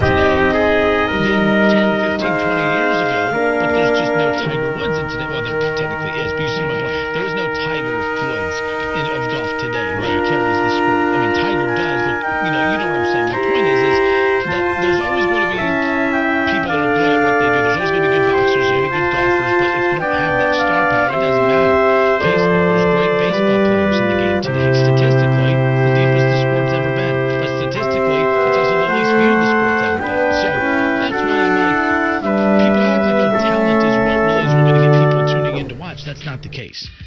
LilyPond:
<<
  \new Staff \with { instrumentName = "clarinet" } { \time 4/4 \tempo 4 = 54 dis''2 f''2 | g''1~ | g''8. gis''16 ais''4. gis''8 g''8 gis''8 | ais''4 a''4. g''8 f''4 |
g''4 a''4 g''8 f''8 e''4 | d''2 c''2~ | c''4 e''4 fis''4 g''4 | fis''4 e''2 d''4 | }
  \new Staff \with { instrumentName = "trumpet" } { \time 4/4 g'8 gis'8 ais'4 c''4 ais'4~ | ais'1~ | ais'1 | c''4. d''8 e''4 d''4~ |
d''8 c''4. d''4 c''4~ | c''4 b'4 g'2~ | g'4 c''2 b'4 | a'4 b'4 a'2 | }
  \new Staff \with { instrumentName = "horn" } { \time 4/4 dis'2. d'4 | dis'1~ | dis'4 f'2 dis'8 f'8 | g'4 f'4 e'4 a'4 |
g'4 f'4 d'4 g'4 | a'4 g'8 f'8 e'2~ | e'4 g'4 a'4 d'8 e'8 | fis'8 e'8 d'8 cis'16 b16 cis'4 fis'4 | }
  \new Staff \with { instrumentName = "double bass" } { \time 4/4 c'4 g4 gis4 ais4 | dis2. dis'4~ | dis'4 d'2 dis'4 | e'4 f'4 cis'4 d'4 |
e'4 f'4 b4 c'4 | f4 g4 c2~ | c4 c'8 b8 a4 b8 cis'8 | d'4 g4 a4 d4 | }
>>